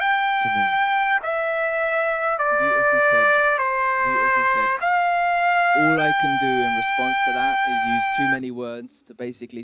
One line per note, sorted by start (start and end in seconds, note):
0.00 1.20 G5
1.22 2.38 E5
2.38 3.58 D5
3.58 4.78 C5
4.81 5.97 F5
5.97 8.37 G5